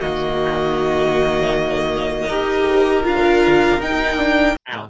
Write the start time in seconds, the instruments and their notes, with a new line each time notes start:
0.00 cello D#3, viola A#3, violin F#4 D#5
2.28 cello D#4, viola G4, violin A#4
3.03 cello D4, viola F4, violin F5
3.78 cello D#4, viola D#4, violin G5
4.17 viola D4